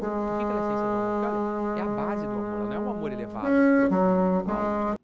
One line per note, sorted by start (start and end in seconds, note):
0.00 3.41 G#3
3.41 3.90 C#4
3.90 4.42 F#3
4.46 4.96 G#3